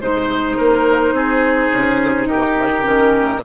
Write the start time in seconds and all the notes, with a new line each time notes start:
0.00 G#3 D#4 C5
0.56 A#3 A#4
1.12 C4 G#4
1.72 C#4
2.25 D#4 G4 A#4
2.82 D#3 C#4